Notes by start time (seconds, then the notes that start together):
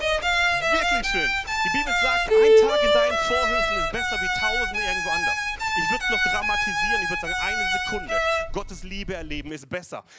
0.00 D#5
0.22 F5
0.62 E5
0.81 F5
1.03 G5
1.47 A5
1.86 F5
2.29 A4
2.68 D5
3.10 E5
3.93 F#5
4.73 G#5
5.59 A5
6.00 F#5
6.42 G#5
7.23 F#5
8.08 E5